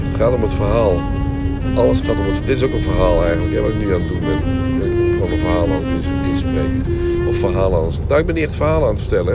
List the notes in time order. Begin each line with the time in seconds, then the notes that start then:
0.00 C#4
1.61 C4
2.02 D4
2.41 D#4
4.22 D4
4.41 C4
4.82 F4
5.23 D#4
5.64 C#4
5.80 C4
6.03 C#4
6.41 C4
6.86 F4